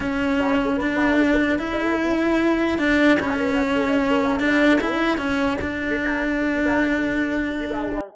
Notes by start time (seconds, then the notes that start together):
0.00 C#4
0.80 D4
1.59 E4
2.78 D4
3.19 C#4
4.39 D4
4.80 E4
5.17 C#4
5.61 D4